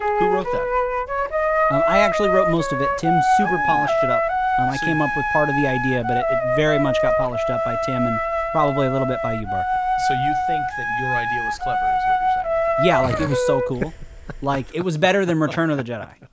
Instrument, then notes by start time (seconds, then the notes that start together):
flute
0.00 G#4
0.43 B4
1.06 C#5
1.30 D#5
1.71 E5
2.11 D#5
2.57 C#5
3.02 F#5
3.44 G#5
3.87 E5
4.29 F#5
4.72 G#5
6.01 F#5
6.20 E5
6.40 D#5
6.66 E5
6.84 D#5
7.31 E5
9.43 F#5
10.69 G#5
11.59 F#5
12.43 E5
13.09 D#5
13.18 C#5
13.30 B4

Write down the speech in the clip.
who wrote that Um, I actually wrote most of it. Tim super polished it up. Um, I came up with part of the idea, but it, it very much got polished up by Tim and probably a little bit by you, Barker. so you think that your idea was clever is what you're saying i think Yeah, like it was so cool. like it was better than Return of the Jedi.